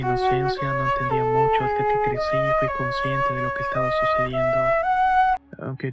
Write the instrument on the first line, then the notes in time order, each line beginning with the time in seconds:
flute
0.01 F#4
0.56 C#5
1.10 A4
1.60 G#4
2.14 D#5
2.67 C#5
3.74 D#5
4.32 E5
4.83 F#5